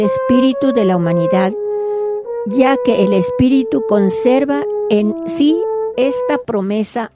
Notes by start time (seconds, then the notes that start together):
0.01 C5
0.50 C#5
1.01 C5
1.49 G#4
2.24 A#4
2.48 B4
3.49 A4
4.47 G#4
4.98 E4
5.45 A4
5.93 B4